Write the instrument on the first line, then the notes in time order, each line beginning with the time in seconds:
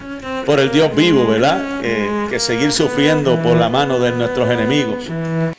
cello
0.00 C#4
0.22 C4
0.46 A#3
0.91 G#3
1.40 C#4
1.84 G#3
2.30 A#3
2.78 B3
3.25 E3
3.67 B3
5.08 E3